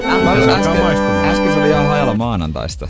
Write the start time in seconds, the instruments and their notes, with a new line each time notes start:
0.00 bassoon A3, viola C4, horn A4, violin F#5
0.52 bassoon G3, viola D4, horn B4, violin G5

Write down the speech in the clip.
Mä- se alkaa maistumaan. äsken se oli ihan hajalla maanantaista.